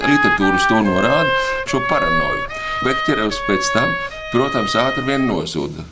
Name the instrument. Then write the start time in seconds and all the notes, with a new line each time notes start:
oboe
0.00 G#4
0.40 G4
0.84 C5
1.66 C#5
2.48 D#5
3.29 C#5
4.09 D#5